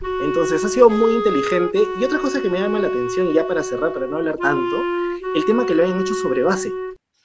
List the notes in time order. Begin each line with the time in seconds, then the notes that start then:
0.01 F#4
0.86 G#4
1.72 F#4
4.38 F4
5.19 F#4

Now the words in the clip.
Entonces, ha sido muy inteligente. Y otra cosa que me llama la atención, y ya para cerrar, para no hablar tanto, el tema que lo hayan hecho sobre base.